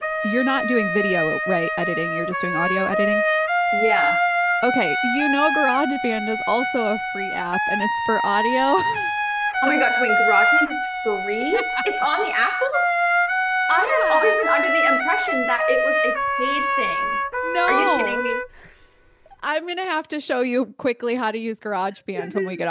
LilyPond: \new Staff \with { instrumentName = "trumpet" } { \time 4/4 \tempo 4 = 104 dis''1 | cis''4 dis''4 f''2 | fis''4 gis''4 fis''2~ | fis''4 gis''8 ais''2 gis''8~ |
gis''8 fis''4 f''4 fis''4.~ | fis''2 f''4 fis''4 | dis''4 e''4 fis''8 e''8 dis''4 | cis''2 b'2 | }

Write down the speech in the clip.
you're not doing video, right? Editing, you're just doing audio editing? Yeah. Okay, you know GarageBand is also a free app and it's for audio. Oh my gosh, wait, GarageBand is free? it's on the Apple? I have always been under the impression that it was a paid thing. No. Are you kidding me? I'm going to have to show you quickly how to use GarageBand when we get